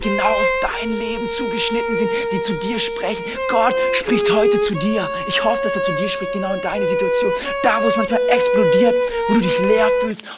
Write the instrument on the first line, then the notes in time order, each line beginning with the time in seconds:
violin
0.02 C5
0.70 A#4
3.35 C5
4.05 G#4
4.73 C#5
6.74 B4
7.44 C#5
8.09 B4
9.10 A#4
9.41 B4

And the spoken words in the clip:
genau auf dein Leben zugeschnitten sind, die zu dir sprechen. Gott spricht heute zu dir. Ich hoffe, dass er zu dir spricht, genau in deine Situation. Da, wo es manchmal explodiert, wo du dich leer fühlst,